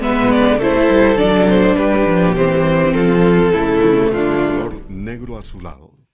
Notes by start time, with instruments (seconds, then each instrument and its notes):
0.00 cello G#3, viola B3, violin B4 E5
0.31 violin D5
0.58 cello A3, viola E4, violin A4 C5
0.89 cello G3
1.16 cello F#3, viola D4, violin D5
1.48 violin C5
1.76 cello G3, violin G4 B4
2.06 cello F3
2.35 cello E3, viola C4, violin C5
2.93 cello F3, violin F4 A4
3.52 cello C#3, viola A3, violin E4
4.11 cello D3, violin D4 F4